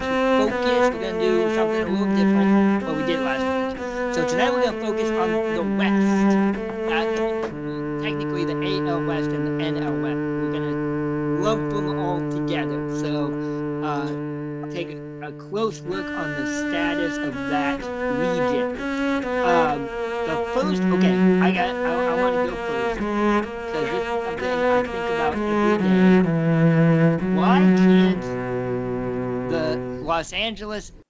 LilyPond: \new Staff \with { instrumentName = "cello" } { \time 4/4 \tempo 4 = 64 c'8 b8 a4 g4 c'4 | b4 a4 g4 a4 | d1~ | d1~ |
d4 d'4. cis'8 b4 | cis'8 b8 ais4 fis4 b4 | ais8 gis8 ais4 b8 ais8 gis8 fis8 | e4 fis4 b,2 | }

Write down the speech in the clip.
to focus. We're going to do something a little different what we did last week. So tonight we're going to focus on the West. That technically the AL West and the NL West. We're going to lump them all together. So uh, take a, a close look on the status of that region. Um, the first, okay, I got. I, I want to go first because Okay. it's something I think about every day why can't the Los Angeles